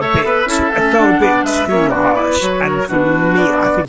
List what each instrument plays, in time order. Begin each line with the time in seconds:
0.00 bassoon A3, clarinet A4, oboe C#5, flute E5
0.23 bassoon B3, oboe B4
0.45 bassoon C#4, clarinet E4, oboe A4
0.74 bassoon A3, clarinet C#4
0.96 clarinet D4, bassoon D4, flute F#5
1.19 bassoon B3, oboe D5
1.43 bassoon G#3, oboe B4, flute E5
1.68 bassoon A#3, clarinet C#4, oboe C#5
1.89 bassoon B3, clarinet D4, oboe F#4, flute D5
2.15 clarinet E4, oboe B4
2.39 bassoon F#3, clarinet F#4, flute C#5
2.66 oboe A#4
2.87 bassoon B2, clarinet D4, oboe F#4, flute B4
3.36 bassoon B3, flute D5